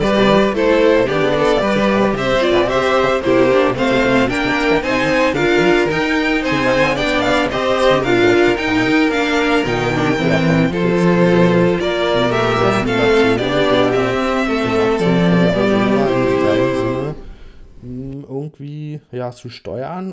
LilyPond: <<
  \new Staff \with { instrumentName = "violin" } { \time 4/4 \tempo 4 = 112 d''4 c''4 d''2 | e''8 d''8 e''4 c''4 f''4 | g''4 gis''4 f''4 g''4 | gis''4 g''8 f''8 dis''4 f''4 |
g''4 f''4 g''2 | c''2 d''4 e''4 | f''4 d''4 e''2 | d''2 c''2 | }
  \new Staff \with { instrumentName = "violin" } { \time 4/4 b'4 a'4 g'8 a'8 b'4 | c''8. b'16 c''4 g'4 c''4 | ais'4 c''4 ais'2 | c''4 d''4 c''4 ais'4~ |
ais'1 | a'2 ais'2 | a'4 g'2 a'4~ | a'4 g'2. | }
  \new Staff \with { instrumentName = "viola" } { \time 4/4 g'4 e'4 d'4 g'4~ | g'8 f'8 g'4 e'8 d'8 c'4 | d'4 dis'4 f'4 dis'4~ | dis'4 d'4 g'4 f'4 |
dis'4 d'4 dis'8 d'8 c'4 | f'2. g'4 | c'4 d'4 c'2~ | c'4 b4 e'2 | }
  \new Staff \with { instrumentName = "cello" } { \time 4/4 g4 a4 b4 g4 | c'2 ais4 a4 | ais4 c'4 d'4 dis'4 | c'4 b4 c'4 d'4 |
dis'4 ais4 dis4 e4 | f2 ais4 a8 g8 | a4 b4 c'4 a4 | f4 g4 c2 | }
>>